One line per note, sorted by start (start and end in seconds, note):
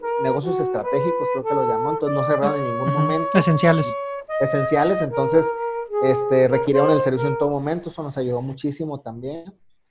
0.00 0.40 A#4
0.40 0.80 F#4
0.81 1.41 B4
1.41 2.02 A4
2.03 2.41 D5
2.41 4.24 C#5
4.28 5.08 D#5
5.08 5.87 A#4
5.87 6.48 G#4
6.48 6.68 A#4
6.71 7.11 C5
7.14 7.54 A#4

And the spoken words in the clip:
negocios estratégicos, creo que lo llamó, entonces no cerraron en ningún momento. Esenciales. Esenciales, entonces este, requirieron el servicio en todo momento, eso nos ayudó muchísimo también.